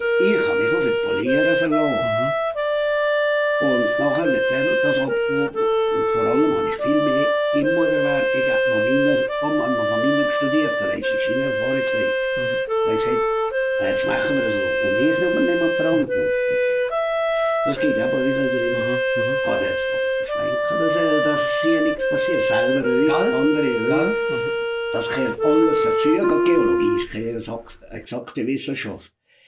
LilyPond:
\new Staff \with { instrumentName = "clarinet" } { \time 4/4 \tempo 4 = 71 ais'4. c''8 e''4 d''4~ | d''4 c''4 ais'8 a'4. | d''4 c''2 d''4~ | d''4 c''2 a'4 |
c''2. b'4 | e''4 c''2. | d''2 c''4 ais'4~ | ais'2 a'4 f'4 | }